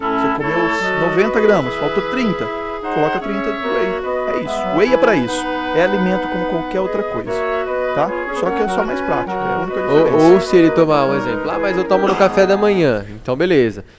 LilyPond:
<<
  \new Staff \with { instrumentName = "flute" } { \time 4/4 \tempo 4 = 149 a'4 cis''4 dis''2 | e''2. fis''4 | e''2 dis''4 e''4 | gis''4 fis''2.~ |
fis''4 dis''4 e''4 dis''4 | cis''4 fis''4 gis''4 fis''4 | dis''4 e''4 dis''4 cis''4 | b'4 ais'4 gis'2 | }
  \new Staff \with { instrumentName = "oboe" } { \time 4/4 e'4 a'2 b'4~ | b'2. c''4 | cis''2 b'2~ | b'1~ |
b'2 cis''4 b'4 | gis'4 cis''8 ais'8 b'4 ais'4 | b'4 cis''4 b'4 ais'4~ | ais'8 gis'4 g'8 dis'2 | }
  \new Staff \with { instrumentName = "clarinet" } { \time 4/4 cis'4 e'4 fis'2 | gis'1~ | gis'4 fis'2 b4 | e'4 dis'2.~ |
dis'4 gis'4 fis'2 | f'8 gis'8 cis'8 fis'4 f'8 fis'4~ | fis'2. e'8 dis'8~ | dis'8 e'4 dis'16 cis'16 b2 | }
  \new Staff \with { instrumentName = "bassoon" } { \time 4/4 a,4 a4 fis4 b4 | e2 e'4 dis'4 | cis'4 ais4 b4 gis8 fis8 | e4 b2.~ |
b2 ais4 b4~ | b8 cis'16 b16 ais8 fis8 cis'4 fis4 | b4. ais8 b8 ais8 gis8 g8 | gis8 e8 cis8 dis8 gis,2 | }
>>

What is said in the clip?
você comeu 90 gramas, faltou 30 coloca 30 de whey. É isso. Whey é para isso. É alimento como qualquer outra coisa. Tá? Só que é só mais prática, é a única diferença. Ou, ou, se ele tomar um exemplo, ah, mas eu tomo no café da manhã, então beleza.